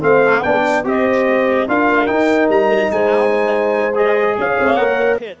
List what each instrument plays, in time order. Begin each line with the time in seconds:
0.00 tuba A3, trombone C4, horn C5, trumpet F5
0.42 tuba B3, trombone D4, horn D5, trumpet G5
0.84 tuba C4, trombone G4, horn C5, trumpet D#5
1.67 tuba D4, trombone F4, horn A#4, trumpet F5
2.06 trombone D#4, tuba D#4, trumpet G5
2.49 tuba G3, trumpet A#5
2.91 tuba G#3, horn C5, trumpet G#5
3.95 trombone G#4, trumpet D#5
4.37 tuba C#4, horn C#5, trumpet F5
4.59 tuba C4
4.75 tuba A#3, trombone A#4, trumpet F#5